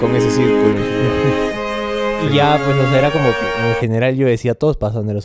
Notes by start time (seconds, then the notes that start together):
0.00 G#3 C4 D#4 G#4
0.76 C4 D#4 G#4 D#5
1.51 G#3 G#4 C5
2.29 C#4 C#5 F5
3.06 A#3 A#4 G5